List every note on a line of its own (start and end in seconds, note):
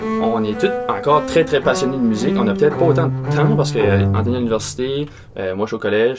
0.00 0.54 A3
0.54 1.07 B3
1.07 1.61 C4
1.63 2.17 F#3
2.18 2.72 G3
2.73 3.26 C3
3.26 3.80 D3
3.82 4.37 G2